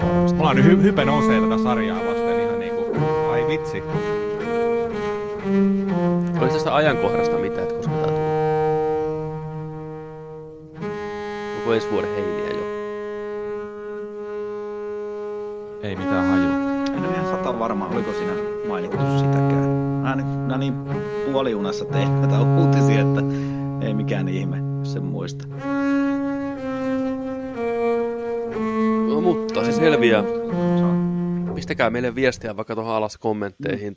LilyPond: \new Staff \with { instrumentName = "double bass" } { \time 4/4 \tempo 4 = 61 f8 g8 a4 ais4 dis4 | gis8 ais8 gis8 g8 f8 dis8 ais4 | dis2. gis4~ | gis1~ |
gis16 cis'4 fis4 gis4 cis8.~ | cis4~ cis16 gis4 cis4.~ cis16~ | cis2 cis'4 c'4 | ais4 a4 ais4 f4 | }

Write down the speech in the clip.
varmasti. Mulla on nyt hy- hype nousee tätä sarjaa vasten ihan niin kuin, ai vitsi. Oliko tästä ajankohdasta mitään, että koska tämä tulee? Onko ensi vuoden heiniä jo? Ei mitään haju. En ole ihan sata varma, oliko siinä mainittu sitäkään. Mä, nyt- mä niin puoliunassa tein näitä uutisia, että ei mikään ihme, jos sen muista. No, mutta se En- selviää. en muista. Pistäkää meille viestiä vaikka tuohon alas kommentteihin mm.